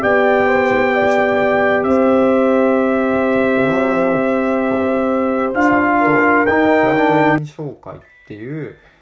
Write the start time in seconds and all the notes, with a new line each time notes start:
0.00 B3 G4 D5 G5
0.47 C5
0.94 D5
1.83 C4 C5 E5
5.54 D4 F4 F5
6.00 A#4
6.46 D#4 G5
6.95 D4